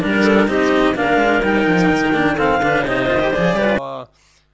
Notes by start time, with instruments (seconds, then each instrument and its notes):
0.00 cello G3 D4, clarinet A#4
0.23 clarinet A4
0.47 cello C4 D#4, clarinet G4 D#5
0.94 cello A#3 D4, clarinet A#4 F5
1.17 cello G#3
1.42 cello G3 D#4, clarinet G5
1.66 cello F3
1.91 cello D#3
2.13 cello D4
2.34 cello C4, clarinet A4 F5
2.58 cello D3 D4, clarinet B4
2.84 cello C3 D#4, clarinet C5 D#5
3.06 cello D#3 F4
3.19 cello G4
3.32 cello F3 G#4, clarinet D5
3.53 cello G3 G4, clarinet B4
3.64 cello F4